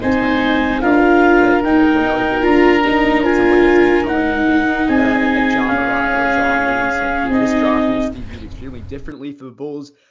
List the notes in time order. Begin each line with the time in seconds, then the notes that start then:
0.00 C4 D#4 C5 G#5
0.80 D4 F4 A#4 F5
1.63 D#4 G5
2.41 D4 F4 A#5
2.85 D#4
3.23 F4 G#5
4.04 D#4 F#5
4.87 C4 G#4 G#5
5.67 C#4 F5
7.28 C4 D#4 D#5